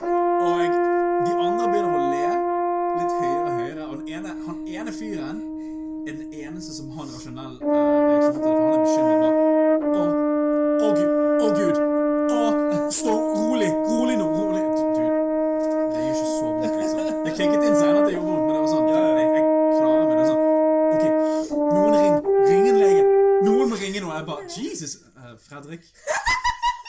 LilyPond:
\new Staff \with { instrumentName = "horn" } { \time 4/4 \tempo 4 = 81 f'1~ | f'4 dis'2.~ | dis'2~ dis'16 d'4 dis'8.~ | dis'4~ dis'16 d'2~ d'8.~ |
d'4. dis'2~ dis'8~ | dis'2.~ dis'8 d'8~ | d'8 dis'2.~ dis'8~ | dis'4 d'4 g'2 | }